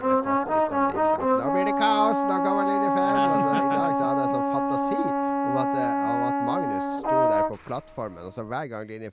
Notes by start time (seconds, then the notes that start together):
0.00 C4
0.23 C#4
0.47 D#4
0.70 C#4
0.95 D#4
1.20 C4
1.41 C#4
7.05 D#4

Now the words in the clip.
eller poste litt sånn bilde at 'nå blir det kaos', nå kommer linje fem. Ja. Og så I dag så hadde jeg sånn fantasi om at, eh, om at Magnus sto der på plattformen, og så hver gang linje